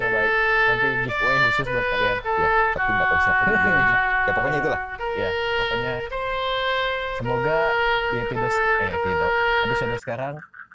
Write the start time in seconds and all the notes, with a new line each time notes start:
0.00 A4
1.08 D5
1.65 B4
2.24 A4
2.76 F#4
4.98 A#4
6.10 C5
7.24 A#4
8.34 A4
8.91 A#4